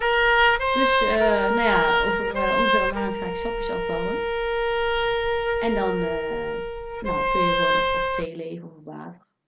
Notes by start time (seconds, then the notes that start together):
0.00 A#4
0.59 C5
1.19 A#4
2.34 C5
2.94 A#4
7.04 C5